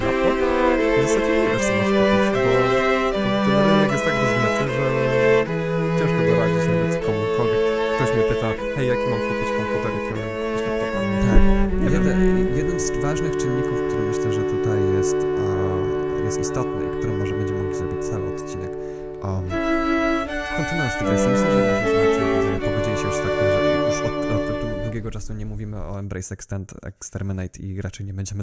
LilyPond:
<<
  \new Staff \with { instrumentName = "violin" } { \time 4/4 \tempo 4 = 77 c''2 d''4 e''4 | d''4 e''4 c''4 b'4~ | b'4 cis''2 b'4~ | b'4 cis''2 d''4~ |
d''1~ | d''1~ | d''4 e''4 fis''4 e''4~ | e''4 d''2. | }
  \new Staff \with { instrumentName = "violin" } { \time 4/4 g'4 a'8 c''4 b'8 c''4 | b'2~ b'8 a'8 gis'4~ | gis'4 a'2 b'4~ | b'4 a'2.~ |
a'1~ | a'1~ | a'2. b'4 | a'8 g'8 fis'2. | }
  \new Staff \with { instrumentName = "viola" } { \time 4/4 e'2 g'2~ | g'8 fis'8 e'2.~ | e'1~ | e'2. fis'4~ |
fis'1~ | fis'1~ | fis'4 e'4 d'2 | cis'4 d'2. | }
  \new Staff \with { instrumentName = "cello" } { \time 4/4 c'8 b8 a4 g4 c'4 | g4 gis4 a4 e4~ | e4 a2 gis4~ | gis4 a4 g4 fis4 |
d1~ | d1~ | d4 cis'4 d'4 g4 | a4 d2. | }
>>